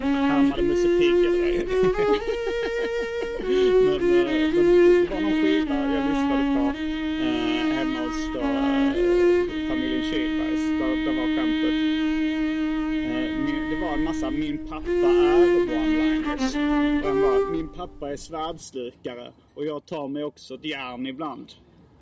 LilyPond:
\new Staff \with { instrumentName = "viola" } { \time 4/4 \tempo 4 = 109 cis'4 f'2 fis'8 gis'8 | ais'2~ ais'16 fis'4 f'8 dis'16~ | dis'16 f'4 dis'4 cis'4.~ cis'16~ | cis'16 dis'2. cis'8.~ |
cis'16 f'4 dis'2~ dis'8.~ | dis'1~ | dis'2. f'4~ | f'8 dis'4 d'16 c'16 d'4 g'4 | }